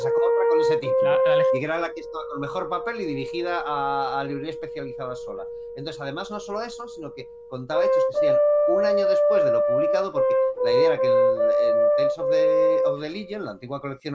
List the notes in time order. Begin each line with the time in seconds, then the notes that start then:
0.00 A#4
0.82 C5
1.62 A#4
7.72 C5
8.14 D5
10.14 C5
10.56 B4
10.96 C5
11.36 D5
12.18 C5